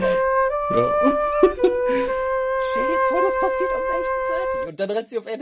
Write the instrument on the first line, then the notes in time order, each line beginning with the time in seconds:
flute
0.00 C5
0.49 D5
1.57 B4
2.07 C5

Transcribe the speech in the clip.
hauen. Ja. Stell dir vor, das passiert auf einer echten Party und dann rennt sie auf ihren